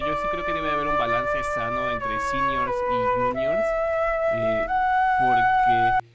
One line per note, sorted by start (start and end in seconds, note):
0.00 2.00 D5
2.00 2.66 C#5
2.66 3.33 B4
3.34 4.67 E5
4.67 6.00 F#5